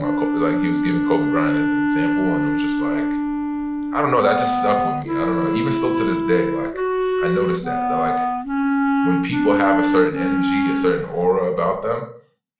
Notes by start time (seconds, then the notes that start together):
0.00 D4
4.18 B3
5.05 E4
6.73 F#4
7.61 B3
8.44 C#4
9.28 D4
10.11 C#4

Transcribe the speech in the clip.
about, like he was giving Kobe Bryant as an example, and it was just like, I don't know, that just stuck with me. I don't know, even still to this day, like I noticed that that like when people have a certain energy, a certain aura about them,